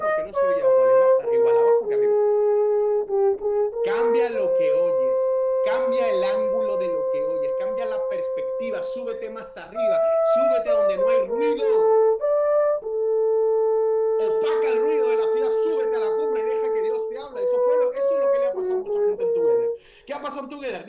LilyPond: \new Staff \with { instrumentName = "horn" } { \time 4/4 \tempo 4 = 97 dis''8 cis''8 c''4 ais'4 gis'4~ | gis'4 g'8 gis'8 ais'4 c''4~ | c''1~ | c''2.~ c''8. e''16~ |
e''4~ e''16 d''8 c''8 ais'8 a'4 d''16~ | d''8. a'2.~ a'16~ | a'1 | b'4 cis''4 fis'8 gis'8 ais'4 | }